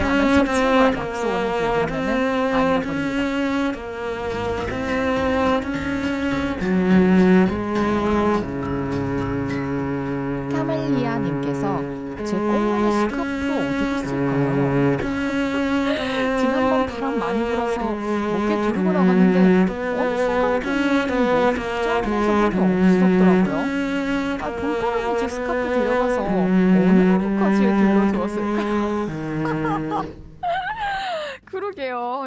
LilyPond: \new Staff \with { instrumentName = "cello" } { \time 4/4 \tempo 4 = 64 cis'8 c'8 ais4 c'4 cis'4 | ais4 c'4 cis'4 fis4 | gis4 cis2.~ | cis4 gis4 cis'4 cis4 |
cis'4 c'4 ais4 gis4 | fis4 b4 cis'8 b8 ais8 gis8 | fis4 cis'4 ais4 b4 | fis4 g4 gis4 dis4 | }